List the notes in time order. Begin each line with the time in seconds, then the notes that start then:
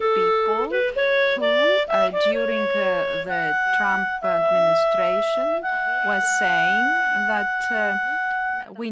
0.00 A4
0.70 B4
0.95 C#5
1.40 D5
1.87 E5
2.12 D5
2.33 C#5
3.28 F#5
4.21 E5
5.62 F#5